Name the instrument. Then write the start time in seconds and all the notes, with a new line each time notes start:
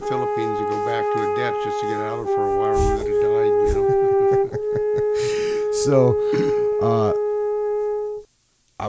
horn
0.00 G#4
2.24 G4
2.99 G#4
3.72 G4
4.50 G#4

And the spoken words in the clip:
Philippines and go back to a just to get out of for a while. We would have died. You know. So, uh, I